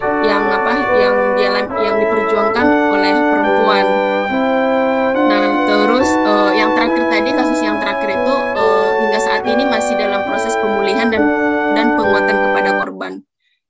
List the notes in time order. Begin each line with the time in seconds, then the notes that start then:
0.00 D4 F#4 A4 D5
0.43 C#4
0.85 B3 B4
1.68 C#4 E4 A4
1.74 E5
2.57 D4 F#5
3.43 G3 B4 G5
4.29 C4 E4 C5
5.14 D4 F4 F#5
5.56 B4
5.99 D#4 F#4 A5
6.85 E4 G#5
7.29 D#4
7.71 C#4 C#5
8.14 B3
8.55 A3 F#4 A5
9.43 B3 D5 G5
10.25 C#4 E4
10.32 A4
11.12 D4 F#5
12.00 G3 B4 G5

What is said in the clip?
yang apa yang dia yang diperjuangkan oleh perempuan. Nah, terus uh, yang terakhir tadi kasus yang terakhir itu uh, hingga saat ini masih dalam proses pemulihan dan dan penguatan kepada korban.